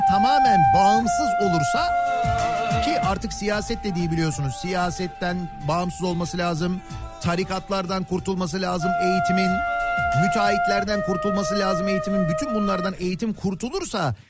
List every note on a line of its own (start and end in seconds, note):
0.00 1.03 G5
1.04 3.09 F5
3.09 8.78 G5
8.78 10.85 F5
10.86 12.93 D#5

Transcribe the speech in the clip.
tamamen bağımsız olursa ki artık siyaset dediği biliyorsunuz siyasetten bağımsız olması lazım. Tarikatlardan kurtulması lazım eğitimin. Müteahhitlerden kurtulması lazım eğitimin. Bütün bunlardan eğitim kurtulursa